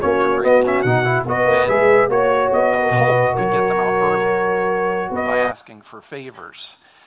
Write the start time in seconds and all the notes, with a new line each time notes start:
0.00 A#3 C#4 F#4 C#5
0.42 B3 D#5
0.65 C#4 E5
0.81 B2 D#4 F#5
1.04 E4
1.25 B3 F#4 B4 D#5
1.45 A#3
1.67 G#3 G#4 E5
2.08 A#3 F#4 C#5
2.52 B3 D#5
2.75 B4
2.82 A#4
2.90 B2 B4
3.32 F#3 A#4 C#5
5.10 B3 B4 D#5